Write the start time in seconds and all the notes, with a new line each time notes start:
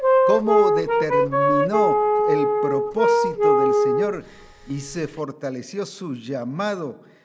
0.00 C5
0.43 G#4
0.86 A#4
1.07 B4
1.29 C#5
1.68 G#4
2.95 A#4
3.36 G#4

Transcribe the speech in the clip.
Cómo determinó el propósito del Señor y se fortaleció su llamado.